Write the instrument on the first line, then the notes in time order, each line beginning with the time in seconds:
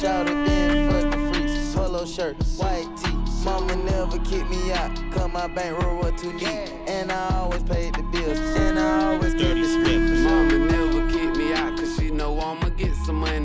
viola
0.00 D4
1.82 E4
8.27 D#4
9.21 E4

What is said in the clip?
Shout it been fucking freaks. Polo shirt, white tee. Mama never kicked me out. Cause my bankroll was too neat. And I always paid the bills. And I always kept it street. Mama never kicked me out cause she know I'ma get some money.